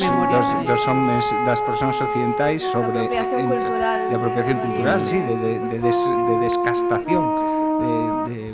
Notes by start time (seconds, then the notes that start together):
0.00 C#4
0.63 G#4
2.56 F#4
5.77 F4
7.02 D#4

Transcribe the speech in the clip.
memoria, dos, tamén. dos homes das persoas occidentais sobre de apropiación entre, cultural de apropiación cultural, sí, de, de, de, des, de descastación de, de